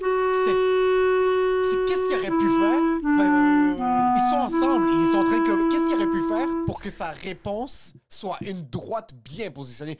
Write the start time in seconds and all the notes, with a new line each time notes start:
0.00 F#4
2.26 E4
3.00 D4
3.75 B3
4.48 E4